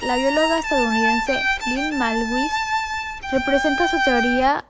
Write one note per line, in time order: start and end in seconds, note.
0.00 0.63 A#5
0.63 1.26 A5
1.26 1.58 G5
1.60 1.76 A5
1.76 1.91 G5
1.91 3.20 A5
3.22 4.48 G5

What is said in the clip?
la bióloga estadounidense Lil Malwis representa su teoría